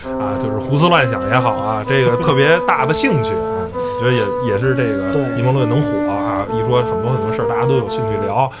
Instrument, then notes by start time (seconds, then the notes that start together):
bassoon
0.02 C3
0.93 C4
1.84 B3
2.76 A3
3.72 B3
4.59 C#4
5.55 D4
6.46 A3
7.38 A#3
7.85 A3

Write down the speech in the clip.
啊，就是胡思乱想也好啊，这个特别大的兴趣啊，我觉得也也是这个阴谋论能火啊，一说很多很多事儿，大家都有兴趣聊